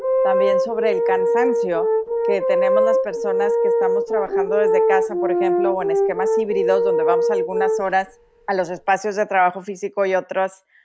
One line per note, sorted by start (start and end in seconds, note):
0.00 0.68 C5
0.68 1.71 A#4
1.71 2.05 A4
2.07 2.38 A#4
2.38 3.07 C5
3.10 4.08 A#4
4.08 4.25 A4
4.29 4.45 G4
4.45 5.09 A4
5.09 5.77 F4
5.79 6.13 G4
6.13 6.47 A4
6.49 7.51 A#4
7.51 7.85 A4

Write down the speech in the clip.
también sobre el cansancio que tenemos las personas que estamos trabajando desde casa, por ejemplo, o en esquemas híbridos, donde vamos algunas horas a los espacios de trabajo físico y otras